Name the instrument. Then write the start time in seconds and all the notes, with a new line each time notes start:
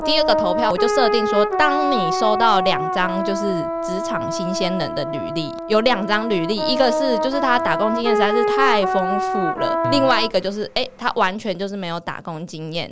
trombone
0.00 D#4
0.77 G#4
1.50 F#4
3.00 E4
6.56 D#4
7.31 E4
8.04 G#4
8.81 F#4
9.56 E4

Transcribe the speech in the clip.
第二个投票，我就设定说，当你收到两张就是职场新鲜人的履历，有两张履历，一个是就是他打工经验实在是太丰富了，另外一个就是哎他完全就是没有打工经验。